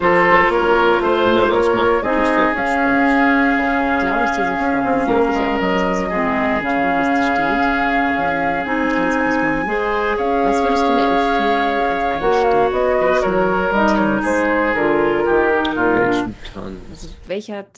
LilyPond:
<<
  \new Staff \with { instrumentName = "flute" } { \time 4/4 \tempo 4 = 118 c''4 cis''4 c''4 cis''4 | dis''4 f''2.~ | f''2. dis''4~ | dis''4 f''2.~ |
f''4 gis''2. | f''1 | fis''8 f''8 dis''4 cis''4 dis''8 cis''8 | c''4 ais'2. | }
  \new Staff \with { instrumentName = "oboe" } { \time 4/4 a'4 ais'4 c''4 ais'4 | gis'1~ | gis'2 ais'2 | gis'1~ |
gis'2. c''4 | cis''1~ | cis''4. b'8 ais'2 | gis'2 g'4 f'4 | }
  \new Staff \with { instrumentName = "clarinet" } { \time 4/4 f'1 | dis'4 cis'2.~ | cis'1 | c'4 cis'2.~ |
cis'4 dis'2 gis'4~ | gis'1 | fis'2. dis'4~ | dis'4 f'4. dis'4 d'8 | }
  \new Staff \with { instrumentName = "bassoon" } { \time 4/4 f4 ais4 a4 ais4 | c'4 cis'2 cis4~ | cis4 cis'8 c'8 ais8 gis8 fis4 | gis4 cis2. |
cis'4 c'2 gis4 | cis'1 | ais4 b4 fis4 g4 | gis4 d4 dis4 ais,4 | }
>>